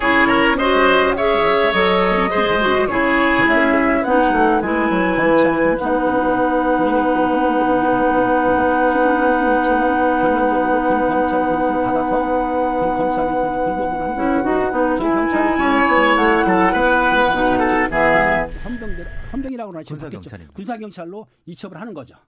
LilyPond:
<<
  \new Staff \with { instrumentName = "flute" } { \time 4/4 \tempo 4 = 104 cis''4 dis''4 e''4 dis''4~ | dis''4 cis''4 e''4 fis''4 | gis''2 fis''2~ | fis''1~ |
fis''1~ | fis''1~ | fis''2 gis''2 | fis''2. e''4 | }
  \new Staff \with { instrumentName = "oboe" } { \time 4/4 gis'8 ais'8 c''4 cis''2 | c''4 gis'2 b'4~ | b'1~ | b'1~ |
b'1~ | b'1~ | b'2. cis''4~ | cis''8 a'8 b'4. a'8 gis'4 | }
  \new Staff \with { instrumentName = "clarinet" } { \time 4/4 e'4 fis'4 gis'4 a'4 | gis'8 fis'8 e'2 dis'4 | e'2 dis'2~ | dis'1~ |
dis'1~ | dis'1~ | dis'8 e'8 fis'8 dis'8 e'2~ | e'2 dis'4 b4 | }
  \new Staff \with { instrumentName = "bassoon" } { \time 4/4 cis'2. fis4 | gis4 cis4 cis'4 b8 a8 | gis8 fis8 e4 b2~ | b1~ |
b1~ | b1~ | b8 cis'8 dis'8 b8 e'8 dis'8 cis'8 b8 | a8 fis8 b4 b,4 e4 | }
>>